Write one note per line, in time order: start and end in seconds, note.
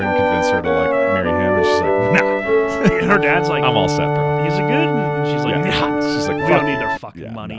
0.00 0.62 B3
0.00 0.63 D4
0.00 0.62 B4
0.00 0.61 G5
0.62 1.21 A#3
0.62 1.23 C#4
0.62 1.23 C#5
0.62 0.92 F#5
0.92 1.22 E5
1.21 1.52 B3
1.21 2.42 D4
1.21 1.82 F#4
1.21 1.83 D5
1.54 1.82 A3
1.82 2.43 G3
1.82 2.42 B4
1.82 3.04 E5
2.42 3.04 A3
2.42 3.03 C#4
2.42 6.97 A4
3.04 5.76 D3
3.04 6.39 D4
3.04 6.24 F#5
5.78 6.38 D4
6.24 6.38 G5
6.38 6.97 C#4
6.38 6.97 E4
6.38 6.97 A5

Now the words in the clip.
and convince her to like Yeah. marry him and she's like, "Nah. Her dad's like, I'm all set, bro." he's a good, and she's like, Yeah. nah. She's like, we don't need you." their fucking Yeah, money.